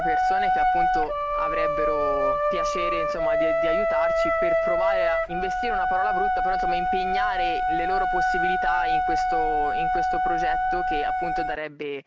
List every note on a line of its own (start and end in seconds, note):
0.00 1.05 F#5
1.07 3.16 D5
3.16 5.26 E5
5.27 11.56 F#5